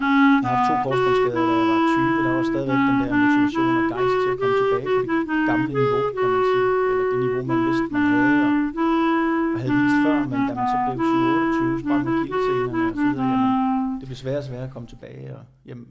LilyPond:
\new Staff \with { instrumentName = "clarinet" } { \time 4/4 \tempo 4 = 137 cis'4 b4 fis'4 e'4~ | e'2 cis'4 d'4 | e'4 fis'4 g'4 fis'8 e'8 | dis'4 gis'4 fis'2~ |
fis'4 e'4 d'2 | e'2 d'4. cis'8 | b4 e'2 d'8 e'8 | fis'4 e'8 d'8 c'2 | }